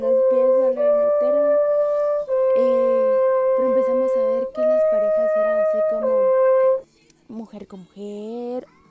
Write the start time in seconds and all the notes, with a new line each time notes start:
0.00 C5
0.76 D5
2.28 C5
4.54 D#5
6.02 C5